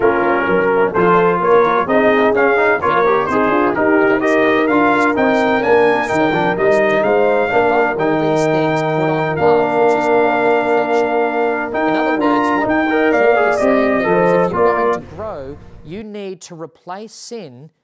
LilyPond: <<
  \new Staff \with { instrumentName = "trumpet" } { \time 4/4 \tempo 4 = 128 ais'2 c''4 cis''4 | dis''4 f''4 cis''4 c''4 | ais'4 dis''4 f''4 g''4 | gis''4 g''4 dis''4 f''4~ |
f''4 g''2. | f''1~ | f''4 g''4 ais''4 g''4 | f''4 dis''2 d''4 | }
  \new Staff \with { instrumentName = "horn" } { \time 4/4 f'4 ais'4 a'4 ais'4 | gis'2 ais'4 dis'8 f'8 | g'4 ais'2.~ | ais'2. c''4 |
ais'1~ | ais'1~ | ais'2.~ ais'8 dis''8 | d''2 c''4 ais'4 | }
  \new Staff \with { instrumentName = "trombone" } { \time 4/4 cis'2 f'2 | dis'4 cis'8 dis'8 f'8 g'8 gis'4 | dis'4 g'4 f'4 dis'4 | d'4 dis'8 d'8 dis'2 |
d'4 dis'2. | d'1~ | d'4 dis'4 f'4 dis'8 ais'8~ | ais'8 gis'8 g'4 a'4 f'4 | }
  \new Staff \with { instrumentName = "tuba" } { \time 4/4 ais4 fis4 f4 ais4 | c'4 cis'4 ais4 c'8 d'8 | dis'2 d'4 c'4 | ais4 dis8 f8 g4 gis4 |
ais4 dis2. | ais1~ | ais4 dis'4 d'4 dis'4 | ais4 c'4 f4 ais4 | }
>>